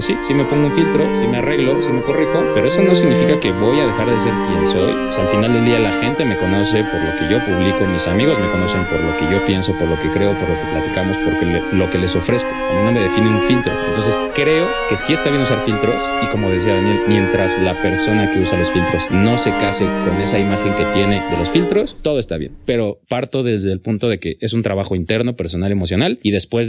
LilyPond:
<<
  \new Staff \with { instrumentName = "violin" } { \time 4/4 \tempo 4 = 88 ais'2. c''4~ | c''4 ais'2 dis''4 | f''4 g''2. | f''2 g''2~ |
g''2 gis''2~ | gis''4 fis''2 f''4 | ais''4 gis''4 g''4 gis''4 | f''4 dis''8 f''2~ f''8 | }
  \new Staff \with { instrumentName = "violin" } { \time 4/4 f'4 g'8 a'8 ais'2 | a'4 f'4 g'4. c''8 | ais'2. c''4~ | c''4 ais'2.~ |
ais'2 c''4 cis''4 | dis''4 cis''4 dis''4 cis''4 | ais'2. c''4 | ais'2 c''4 ais'8 gis'8 | }
  \new Staff \with { instrumentName = "viola" } { \time 4/4 d'2 f'4 g'4 | f'8 dis'8 d'2 c'8 gis'8 | d'4 dis'2.~ | dis'4 d'4 dis'2~ |
dis'2. f'4 | gis'4 ais'4 gis'2 | f'2 dis'2 | d'4 dis'2 d'4 | }
  \new Staff \with { instrumentName = "cello" } { \time 4/4 ais8 a8 g4 d4 dis4 | f4 ais,4 g4 c'4 | ais4 dis'4 d'4 c'8 ais8 | gis4 ais4 dis2 |
dis'4 cis'4 c'4 cis'4 | c'4 ais4 c'4 cis'4 | d'2 dis'4 c'4 | ais8 gis8 g4 gis4 ais4 | }
>>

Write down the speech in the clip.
sí, sí me pongo un filtro, sí me arreglo, sí me corrijo, pero eso no significa que voy a dejar de ser quien soy. Al final del día la gente me conoce por lo que yo publico, mis amigos me conocen por lo que yo pienso, por lo que creo, por lo que platicamos, por lo que les ofrezco. A mí no me define un filtro. Entonces creo que sí está bien usar filtros y como decía Daniel, mientras la persona que usa los filtros no se case con esa imagen que tiene de los filtros, todo está bien. Pero parto desde el punto de que es un trabajo interno, personal, emocional y después